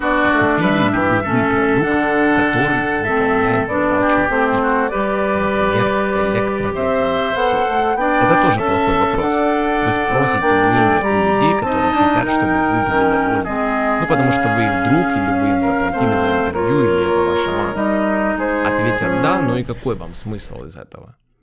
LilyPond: <<
  \new Staff \with { instrumentName = "flute" } { \time 4/4 \tempo 4 = 98 d''4 e''2 fis''4~ | fis''4 e''4 d''4 c''4 | d''2. e''4 | fis''4 g''4 a''4 fis''4~ |
fis''4 g''4 ais''4 a''4 | g''2 dis''4 f''4~ | f''2. cis''4~ | cis''4 dis''4 c''4 cis''4 | }
  \new Staff \with { instrumentName = "oboe" } { \time 4/4 fis'4 b'8 g'8 a'2~ | a'2~ a'8 g'4 fis'8 | b'2. c''4~ | c''4 d''4 e''4 d''4~ |
d''2. dis''4 | ais'2 gis'2~ | gis'4. ais'8 c''4 ais'4~ | ais'2 gis'2 | }
  \new Staff \with { instrumentName = "clarinet" } { \time 4/4 d'2 cis'4 d'4~ | d'4 c'4 d'4 c'4 | g'1 | a'4 d'4 a'2~ |
a'4 d'4 g'4 dis'4~ | dis'4 cis'4 c'4 cis'4~ | cis'2 c'4 f'4~ | f'4 dis'2 cis'4 | }
  \new Staff \with { instrumentName = "bassoon" } { \time 4/4 b8 a8 g8 e8 a4 d4~ | d4 a4 b4 a4 | g2. c'4 | b8 a8 b4 cis'4 d'4~ |
d'8 c'8 ais8 a8 g4 c'8 d'8 | dis'4 dis4 gis4 cis4~ | cis4 cis'4 a4 ais4~ | ais8 gis8 g4 gis4 f4 | }
>>